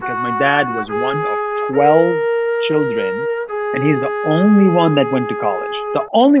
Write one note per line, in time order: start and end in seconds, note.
0.01 0.88 F#4
0.88 1.74 G#4
1.74 3.47 A#4
3.48 6.08 G#4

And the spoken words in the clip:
because my dad was one of 12 children, and he's the only one that went to college. The only